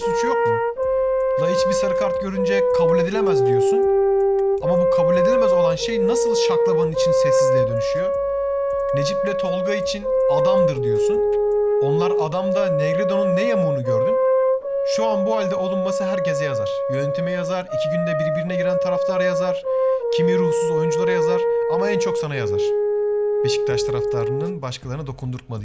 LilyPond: \new Staff \with { instrumentName = "horn" } { \time 4/4 \tempo 4 = 78 ais'4 c''2 b'4 | g'2 c''4. ais'8~ | ais'4 c''4 cis''2~ | cis''4 c''4 gis'2 |
cis''2 c''4 cis''4~ | cis''2. dis''4 | cis''4. c''8 ais'2~ | ais'4 gis'2. | }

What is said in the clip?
suçu yok mu? Laiç bir sarı kart görünce kabul edilemez diyorsun. Ama bu kabul edilemez olan şey nasıl şaklabanın için sessizliğe dönüşüyor? Necip'le Tolga için adamdır diyorsun. Onlar adamda Negredo'nun ne yamuğunu gördün? Şu an bu halde olunması herkese yazar. Yönetime yazar, iki günde birbirine giren taraftara yazar, kimi ruhsuz oyunculara yazar ama en çok sana yazar. Beşiktaş taraftarının başkalarına dokundurtmadığı